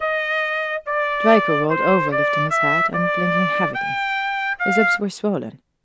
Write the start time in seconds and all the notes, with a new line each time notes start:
0.00 D#5
0.86 D5
1.69 C5
2.11 D5
2.50 E5
2.92 D5
3.74 G5
4.59 F5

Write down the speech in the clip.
Draco rolled over, lifting his head and blinking heavily. His lips were swollen.